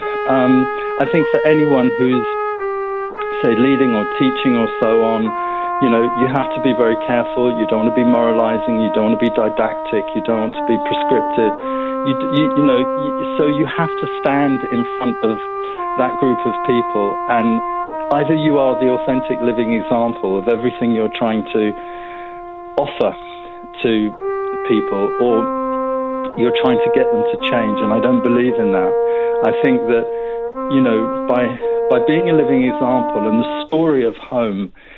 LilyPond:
\new Staff \with { instrumentName = "trombone" } { \time 4/4 \tempo 4 = 57 gis'4 ais'4 gis'8 g'8 gis'4~ | gis'4 f'4 dis'2~ | dis'2 d'4 c'4~ | c'4 g'2 f'4~ |
f'4 dis'2 f'4~ | f'2. g'4 | c'4 ais4 c'4 ais4~ | ais4 c'4 ais4 d'4 | }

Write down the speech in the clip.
um, I think for anyone who's, say, leading or teaching or so on, you know, you have to be very careful. You don't want to be moralizing. You don't want to be didactic. You don't want to be prescriptive. You, you, you know, you, so you have to stand in front of that group of people, and either you are the authentic living example of everything you're trying to offer to people, or you're trying to get them to change, and I don't believe in that. I think that you know by by being a living example, and the story of home